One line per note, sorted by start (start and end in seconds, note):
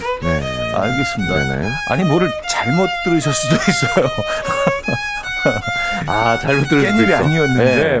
0.00 0.20 B4
0.21 0.41 C#5
0.41 0.81 D#5
0.82 1.18 F5
1.18 1.58 F#5
1.62 2.01 G#5
2.01 2.41 D#5
2.43 3.21 F5
3.21 3.61 D#5
3.61 4.01 F5
4.02 4.42 D#5
4.42 4.82 C#5
4.83 5.23 G#5
5.23 5.61 F#5
5.61 6.01 F5
6.06 6.46 F#5
6.47 6.64 G#5
6.64 6.84 F#5
6.84 7.23 F5
7.23 7.63 F#5
7.66 7.84 G#5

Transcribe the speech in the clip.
네. 알겠습니다. 네네. 아니 뭐를 잘못 들으실 수도 있어요. 아, 잘못 들을 수도 깻잎이 있어. 아니었는데 예.